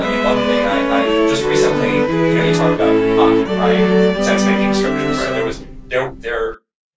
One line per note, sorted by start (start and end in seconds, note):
0.00 0.69 G#3
0.00 0.69 B3
0.00 1.04 B4
0.00 0.35 E5
0.35 0.69 D5
0.69 1.39 A3
0.69 1.04 C#4
0.69 1.40 C#5
1.05 1.39 E4
1.05 2.09 A4
1.39 2.08 D3
1.39 1.72 F#4
1.39 2.77 B4
1.72 2.07 B3
2.07 2.76 E3
2.07 2.41 E4
2.07 2.79 G#4
2.45 2.79 D4
2.76 3.45 A2
2.76 3.46 C#4
2.76 3.48 E4
2.76 3.45 A4
3.45 4.15 F#3
3.45 4.15 A3
3.45 4.13 A4
3.45 4.83 D5
4.13 4.84 G3
4.13 4.82 B3
4.13 5.51 G4
4.82 5.19 D3
4.82 5.51 C4
4.82 5.54 E5
5.20 5.54 C3